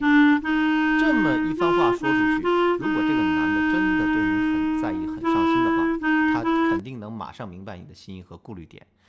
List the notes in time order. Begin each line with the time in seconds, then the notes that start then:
0.00 D4
0.41 D#4
1.57 F4
2.00 D#4
2.41 F4
2.78 D#4
5.21 E4
5.99 D#4
6.40 E4